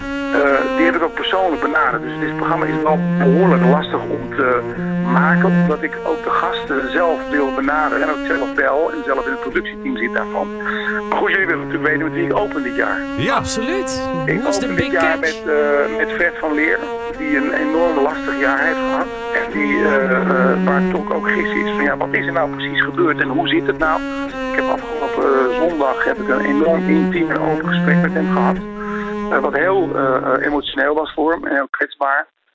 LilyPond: \new Staff \with { instrumentName = "cello" } { \time 4/4 \tempo 4 = 63 cis'8 c'8 ais4 dis4 f4 | ais,4 f4 ais4 c'4 | cis'4 ais4 gis2 | cis4 cis'4 c'4 cis'4 |
a4 ais4 c'4 cis'8 c'8 | ais8 gis8 fis4 gis4 cis4~ | cis4 cis'8 c'8 ais8 b8 ais8 gis8 | fis8 dis8 f8 fis8 gis4 cis4 | }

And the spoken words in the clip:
eh, die heb ik ook persoonlijk benaderd. Dus dit programma is wel behoorlijk lastig om te maken, omdat ik ook de gasten zelf wil benaderen en ook zelf bel en zelf in het productieteam zit daarvan. Maar goed, jullie willen natuurlijk weten met wie ik open dit jaar. Ja. Absoluut. Ik Hoe is de open big dit jaar catch? met, eh, met Fred van Leer, die een enorm lastig jaar heeft gehad. En die, eh, eh, waar het toch ook gis is van ja, wat is er nou precies gebeurd en hoe zit het nou? Ik heb afgelopen zondag heb ik een enorm intiem en open gesprek met hem gehad. Eh, wat heel eh, eh, emotioneel was voor hem en heel kwetsbaar.